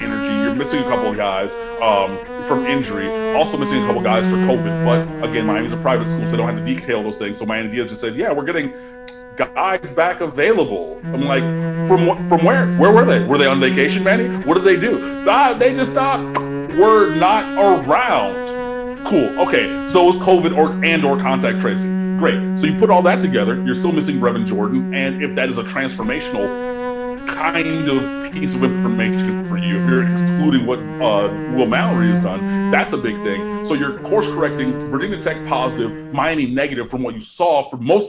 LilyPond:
\new Staff \with { instrumentName = "cello" } { \time 4/4 \tempo 4 = 53 cis'8 b8 ais4 b8 a8 gis8 fis8 | e8 dis8 e4 b2~ | b4.~ b16 e4 f4 fis16~ | fis8. cis'4 cis4 dis'8 cis'8 b16~ |
b8. cis'4 fis2~ fis16~ | fis2. b4 | cis'4 fis4 f4 dis4 | f8 g8 gis4 d4 dis4 | }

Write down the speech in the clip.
energy. You're missing a couple of guys um, from injury, also missing a couple of guys for COVID. But again, Miami's a private school, so they don't have to detail those things. So Miami Diaz just said, yeah, we're getting guys back available. I'm like, from from where? Where were they? Were they on vacation, Manny? What did they do? Ah, they just thought were not around. Cool. Okay. So it was COVID or and or contact tracing. Great. So you put all that together. You're still missing Brevin Jordan, and if that is a transformational kind of piece of information for you. If you're excluding what uh, Will Mallory has done, that's a big thing. So you're course correcting Virginia Tech positive, Miami negative from what you saw for most